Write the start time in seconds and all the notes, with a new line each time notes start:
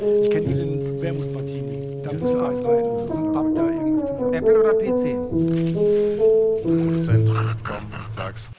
0.00 G#3
0.45 C#3
2.21 B3
2.64 A#3
3.09 D#4
3.55 E4
3.77 D#4
3.97 C#4
4.19 B3
4.42 A3
4.85 B3
5.31 E3
5.74 G#3
6.18 A3
6.64 E3
7.08 A2